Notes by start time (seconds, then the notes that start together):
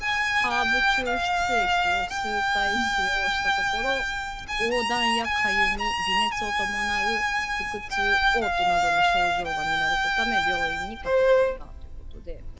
0.00 G#5
0.50 G5
1.05 F5
2.09 G5
4.47 G#5
4.71 A#5
5.24 G#5
5.78 A#5
6.31 G#5
7.90 G5
8.41 F5
9.44 G5
11.04 C5